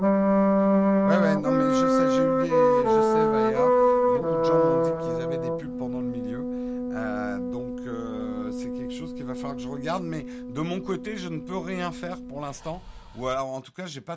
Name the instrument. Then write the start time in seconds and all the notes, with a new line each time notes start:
bassoon
0.00 G3
1.43 C4
2.48 B3
2.83 A3
3.53 B3
4.20 E3
5.59 B3